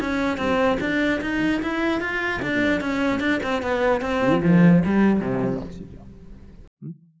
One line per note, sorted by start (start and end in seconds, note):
0.00 0.37 C#4
0.37 0.77 C4
0.80 1.20 D4
1.21 1.61 D#4
1.62 2.00 E4
2.00 2.41 F4
2.41 2.80 D4
2.80 3.19 C#4
3.19 3.40 D4
3.42 3.62 C4
3.62 4.01 B3
4.01 4.41 C4
4.42 4.83 F3
4.85 5.20 G3
5.20 5.60 C3